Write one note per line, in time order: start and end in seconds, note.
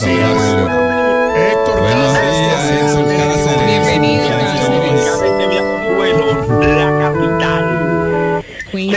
0.00 0.67 C4
0.00 2.62 E4
0.00 0.68 A4
0.00 0.32 E5
0.33 0.65 F#5
0.67 1.31 B3
0.67 1.32 B4
0.67 1.28 G#5
1.28 2.59 A3
1.28 2.60 C#5
1.28 2.58 A5
2.58 3.88 D3
2.58 4.53 A4
2.58 5.16 F#5
2.65 5.85 D4
3.92 4.23 D4
4.23 4.56 C#4
4.54 4.88 B3
4.54 5.80 B4
4.88 5.20 A3
5.17 5.81 G3
5.17 6.46 E5
5.80 6.46 A3
5.80 6.48 C#4
5.80 7.74 A4
6.48 7.12 D3
6.48 7.13 F#4
6.48 7.13 D5
7.12 8.41 E3
7.12 8.10 E4
7.12 8.41 B4
7.78 8.41 G#4
8.10 8.41 D4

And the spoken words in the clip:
resaltar en el Héctor Buenos Cáceres. días, Héctor Cáceres. Bienvenido, Cáceres. lógica. Ya desde Villaconsuelo, la capital. Cuente,